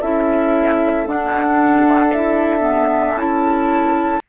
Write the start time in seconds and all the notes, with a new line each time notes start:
0.00 C#4 E4 A4 E5
1.06 D4 F#5
2.12 E4 E5
2.59 B3
3.15 C#4 E4 A5